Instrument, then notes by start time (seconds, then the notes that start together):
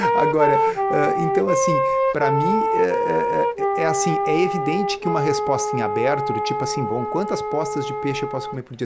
saxophone
0.00 A#4
0.37 A4
0.73 G4
1.44 C5
2.17 A4
2.87 A#4
3.54 G4
4.99 G#4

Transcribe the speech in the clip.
Agora, uh, então assim, para mim é, é, é, assim, é evidente que uma resposta em aberto, do tipo assim, bom, quantas postas de peixe eu posso comer por dia?